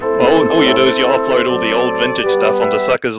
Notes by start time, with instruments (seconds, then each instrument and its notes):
0.00 tuba A3, trombone C4, horn E4, trumpet A4
1.47 tuba F#3, horn A4, trumpet D5
2.20 tuba G3, trombone B3, horn G4
2.60 trumpet E5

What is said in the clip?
Well, all, all you do is you offload all the old vintage stuff onto suckers